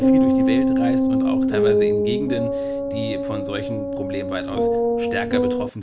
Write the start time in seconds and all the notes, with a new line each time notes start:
0.00 C4
1.50 G#3
2.26 C#4
4.55 A#3
5.30 B3